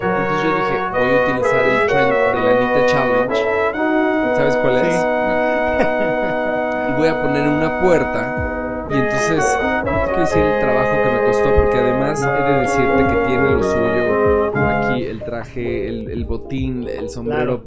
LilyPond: <<
  \new Staff \with { instrumentName = "trumpet" } { \time 4/4 \tempo 4 = 128 cis''2 dis''4 e''4 | fis''8 e''8 dis''2 e''4 | fis''1~ | fis''1~ |
fis''2. dis''4 | fis''4 e''8 dis''2~ dis''8~ | dis''2 f''2~ | f''4 dis''2 f''4 | }
  \new Staff \with { instrumentName = "horn" } { \time 4/4 ais'2 b'2 | cis''4 b'2 a'4 | fis'4 b'2.~ | b'1~ |
b'1 | cis''8 dis''8 cis''4 c''2~ | c''2 cis''4 gis'4 | ais'2 gis'2 | }
  \new Staff \with { instrumentName = "trombone" } { \time 4/4 fis'2. gis'4 | fis'2. e'4 | dis'1~ | dis'1~ |
dis'2. gis'4 | fis'8 dis'8 e'8 fis'8 gis'2~ | gis'2. cis'4~ | cis'2 c'4 gis4 | }
  \new Staff \with { instrumentName = "tuba" } { \time 4/4 fis2 b4 ais8 gis8 | ais4 b2 cis'4 | dis'4 b2.~ | b1~ |
b2. gis4 | ais8 c'8 cis'4 gis2~ | gis2 cis4 cis'8 c'8 | ais8 gis8 fis4 gis4 cis4 | }
>>